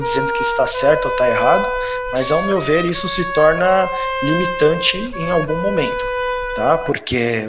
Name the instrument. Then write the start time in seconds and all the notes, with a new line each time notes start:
oboe
0.00 A#4
0.73 B4
2.18 C#5
2.54 D#5
2.93 C#5
3.62 C5
5.12 C#5
5.47 B4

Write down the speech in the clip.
dizendo que está certo ou está errado, mas ao meu ver isso se torna limitante em algum momento, tá? porque